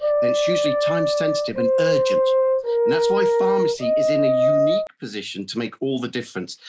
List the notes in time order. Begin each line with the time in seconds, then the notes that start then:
0.00 D5
1.54 C5
2.64 A#4
3.79 D#5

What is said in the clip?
then it's usually time sensitive and urgent. And that's why pharmacy is in a unique position to make all the difference.